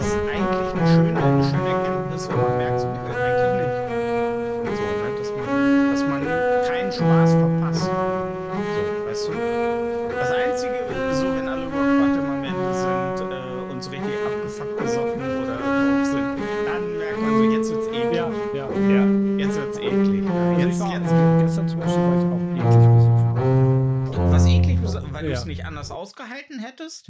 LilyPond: \new Staff \with { instrumentName = "double bass" } { \time 4/4 \tempo 4 = 77 gis8 fis8 e8 cis8 fis4 b,4 | b4 ais4 gis4 cis'4 | b4 e4 fis4 gis4 | ais4 b4 c'4 cis'4 |
fis2 gis4 ais8 c'8 | cis'4 gis4 a4 ais8 gis8 | g4 gis8 g8 f4 e4 | f4 ais,4 c4 f,4 | }